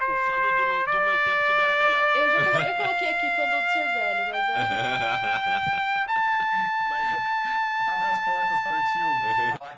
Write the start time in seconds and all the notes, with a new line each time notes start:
0.00 C5
0.86 D5
2.58 F5
4.33 G5
6.07 A5